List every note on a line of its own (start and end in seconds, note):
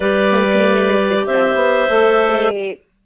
0.00 1.26 G3
0.00 1.89 G4
0.00 1.25 B4
0.00 1.26 D5
1.26 1.55 C4
1.26 2.51 C5
1.26 2.51 E5
1.55 1.86 B3
1.89 2.51 A3
1.89 2.51 A4